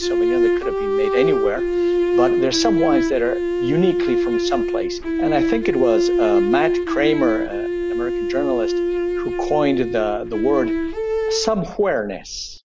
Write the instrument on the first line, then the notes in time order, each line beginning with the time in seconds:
viola
0.00 F4
0.61 G4
1.56 F4
2.51 E4
3.13 F4
5.04 E4
5.61 F4
6.86 E4
7.50 F4
10.31 E4
10.92 A4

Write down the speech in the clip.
Sauvignon that could have been made anywhere, but there's some wines that are uniquely from some place. And I think it was uh, Matt Kramer, uh, an American journalist, who coined the, the word somewhereness.